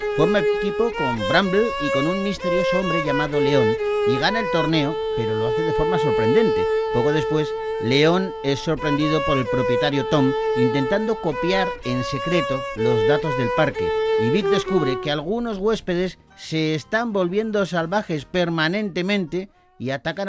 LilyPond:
\new Staff \with { instrumentName = "violin" } { \time 4/4 \tempo 4 = 127 gis'2 ais'8 c''8 cis''4~ | cis''4 c''4 cis''8 b'8 a'4 | gis'4 b'4 a'2~ | a'1~ |
a'2~ a'8 b'8 cis''4 | b'4 a'2. | b'4 cis''2 a'4 | b'4 a'4. g'8 fis'4 | }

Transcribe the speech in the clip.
Forma equipo con Bramble y con un misterioso hombre llamado León y gana el torneo, pero lo hace de forma sorprendente. Poco después, León es sorprendido por el propietario Tom intentando copiar en secreto los datos del parque y Vic descubre que algunos huéspedes se están volviendo salvajes permanentemente y atacan